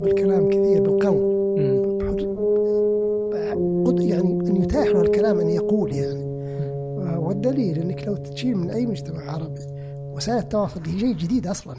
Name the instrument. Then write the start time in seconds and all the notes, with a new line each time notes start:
tuba
0.00 G3
2.35 G#3
3.53 F3
4.74 G#3
5.90 C#3